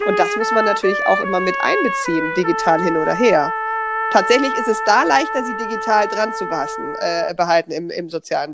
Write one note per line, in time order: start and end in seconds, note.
0.00 0.39 G#4
0.39 0.80 A4
0.82 1.23 D5
1.23 2.04 C#5
2.04 2.43 B4
2.43 7.36 A4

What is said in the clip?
Und das muss man natürlich auch immer mit einbeziehen, digital hin oder her. Tatsächlich ist es da leichter, sie digital dran zu behalten, äh, behalten im, im sozialen